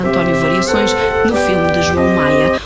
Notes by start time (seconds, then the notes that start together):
0.00 C4 G4 C5 E5
0.66 B3 A4 F#5
0.97 A3
1.29 B3 G4 D5 G5
1.95 C4 C5 D#5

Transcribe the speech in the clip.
António Variações no filme de João Maia.